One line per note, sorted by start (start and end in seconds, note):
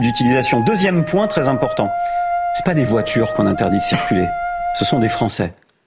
0.00 0.88 G#5
0.93 1.76 D#5
1.76 2.65 F5
2.70 3.53 D#5
3.53 5.30 F5